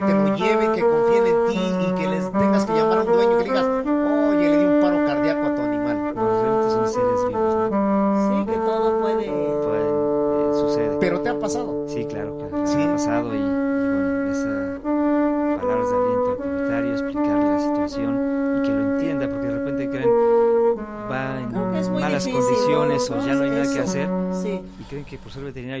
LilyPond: \new Staff \with { instrumentName = "bassoon" } { \time 4/4 \tempo 4 = 78 g8 a8 ais4 fis4 g8 a8 | ais8 c'8 d'2. | a4 b8 a8 g4 a4 | d1~ |
d16 d'4 cis'2 d'8.~ | d'16 b4 cis'4 d'4 cis'8.~ | cis'2 ais4 gis4 | fis4 b4 cis'4 fis4 | }